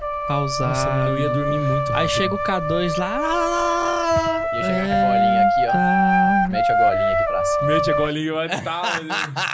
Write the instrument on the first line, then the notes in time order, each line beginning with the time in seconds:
flute
0.00 D5
4.05 E5
4.87 F5
5.65 G5
6.52 F5
6.90 E5
7.26 D5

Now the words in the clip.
pausado. Nossa, mano, eu ia dormir muito Aí rápido. chega o K2 lá. lá, lá, lá, Ia chegar com a golinha aqui, ó. Tá. Mete a golinha aqui pra cima. Mete a golinha e vai estar.